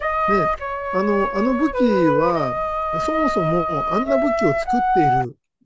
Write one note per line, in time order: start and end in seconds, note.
0.00 0.56 D#5
0.59 1.73 C#5
1.73 2.31 B4
2.33 4.05 D#5
4.05 4.63 E5
4.65 5.23 F#5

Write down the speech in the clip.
ね。あの、あの武器は、そもそもあんな武器を作っている